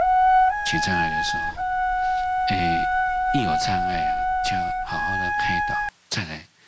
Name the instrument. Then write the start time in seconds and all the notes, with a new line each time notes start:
flute
0.00 F#5
0.50 G#5
1.56 F#5
4.86 G#5